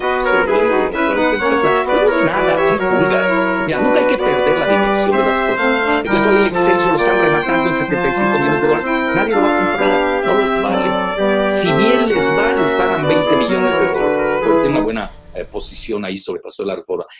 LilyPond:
<<
  \new Staff \with { instrumentName = "violin" } { \time 4/4 \tempo 4 = 129 dis''8 cis''8 b'4 e''8 fis''4 e''8 | d''8 cis''8 d''8 e''8 cis''2 | b'4 d''2 e''4 | f''4 g''4 a''4 g''4~ |
g''4 a''2 g''4 | f''2 e''4 d''4~ | d''4 e''4 fis''4 e''4 | d''4 cis''4 b'2 | }
  \new Staff \with { instrumentName = "trumpet" } { \time 4/4 b'8 ais'8 gis'4 b'4 cis''4 | b'8 ais'8 b'8 cis''8 ais'2 | fis'4 b'2 c''4~ | c''4 ais'4 a'4 d''4 |
c''2.~ c''8 ais'8 | a'4 g'2 a'4 | g'2 fis'2~ | fis'8 gis'8 ais'4 b'8 ais'8 gis'4 | }
  \new Staff \with { instrumentName = "saxophone" } { \time 4/4 fis'4 gis'8 fis'8 e'8 dis'8 cis'8 fis'8~ | fis'8 e'8 fis'8 g'8 fis'4 e'4 | d'4 fis'4 g'2 | c'8 d'8 e'4 f'2 |
e'4 f'2 e'4 | f'4 d'4 c'2 | b4 c'4 cis'2 | d'8 e'8 fis'2 e'8 dis'8 | }
  \new Staff \with { instrumentName = "bassoon" } { \time 4/4 b4 e'8 dis'8 cis'8 b8 ais4 | b4 e4 fis2 | b,4 b4 g4 c'4 | a4 g4 f4 ais4 |
c'4 f8 g8 a8 ais8 c'4 | d'4 b4 c'4 fis4 | g4 a4 ais2 | b4 fis8 e8 d4 e4 | }
>>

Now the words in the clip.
Se lo hemos demostrado hasta el. Pues no es nada, son pulgas. Mira, nunca hay que perder la dimensión de las cosas. Entonces hoy el Excelsior lo están rematando en 75 millones de dólares. Nadie lo va a comprar, no los vale. Si bien les va, les pagan 20 millones de dólares, porque tiene una buena eh, posición ahí, sobrepasó la reforma.